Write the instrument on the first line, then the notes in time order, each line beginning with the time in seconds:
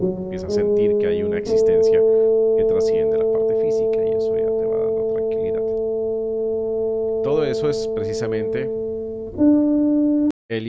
tuba
0.00 F#3
0.47 G#3
1.46 A3
9.37 D4